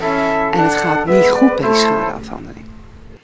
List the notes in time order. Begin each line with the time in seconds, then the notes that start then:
0.00 C#4 E4 A4 E5
0.53 D4 F#5
1.05 G#3 B3 B4 E5
1.34 D5
1.61 A3 E4 A4 C5